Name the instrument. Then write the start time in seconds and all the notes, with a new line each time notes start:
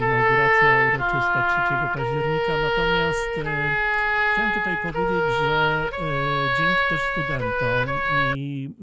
oboe
0.00 A4
0.98 F4
1.97 A#4
3.44 G#4
4.94 A#4
5.92 C#5
7.39 B4
7.86 C#5